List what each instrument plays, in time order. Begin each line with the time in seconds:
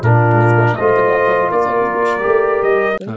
0.00 tuba A#2, trombone D4, horn F4, trumpet A#4
0.76 tuba A3, trombone F4, horn C5, trumpet D#5
1.50 tuba A#3, horn A#4, trumpet D5
2.20 tuba A3, trombone G4
2.62 tuba G3, trumpet D#5